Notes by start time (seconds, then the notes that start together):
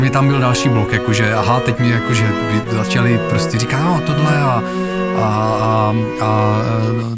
0.00 A#3 C#4 F#4 C#5
0.86 B3
0.92 D#5
1.33 A#3
1.76 G#3 B3 E4 E5
2.64 F#3 A#3 F#4 C#5
3.08 E3
3.52 D#3 B3 D#5
3.96 E3
4.39 F#3 C#5
4.85 A#3
5.28 B2 D#4 B4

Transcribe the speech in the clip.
mě tam byl další blok, jakože aha, teď mi jakože začali prostě říkat, no a tohle a a, a, a eh,